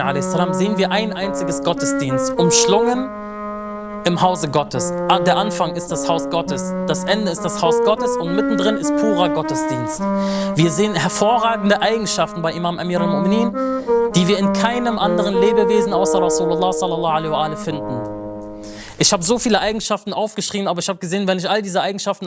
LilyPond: \new Staff \with { instrumentName = "bassoon" } { \time 4/4 \tempo 4 = 102 fis2 cis4 cis'8 c'8 | ais4 gis2. | f2 cis4 fis4~ | fis8 gis8 ais8 b8 cis'4 d'4 |
dis'4 g4 gis2~ | gis2 g4 c'8 ais8 | gis8 g8 gis8 f8 ais4 dis4~ | dis4 gis4 gis,2 | }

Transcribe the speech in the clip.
a.s., sehen wir ein einziges Gottesdienst, umschlungen im Hause Gottes. Ah, der Anfang ist das Haus Gottes, das Ende ist das Haus Gottes und mittendrin ist purer Gottesdienst. Wir sehen hervorragende Eigenschaften bei Imam Amir al-Mu'minin, die wir in keinem anderen Lebewesen außer Rasulullah sallallahu alaihi finden. Ich habe so viele Eigenschaften aufgeschrieben, aber ich habe gesehen, wenn ich all diese Eigenschaften